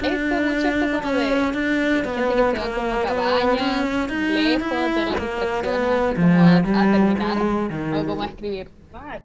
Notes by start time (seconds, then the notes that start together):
0.00 D4
1.03 C#4
1.53 D4
2.04 B3
2.57 A#3
3.08 B3
3.58 C#4
4.09 D#4
4.60 E4
5.17 A#3
5.64 B3
6.16 F3
6.64 G3
7.19 G#3
7.69 D#3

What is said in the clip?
he visto mucho esto como de, gente que se va como a cabañas, lejos de las distracciones, así como a, terminar o como a escribir. Ah,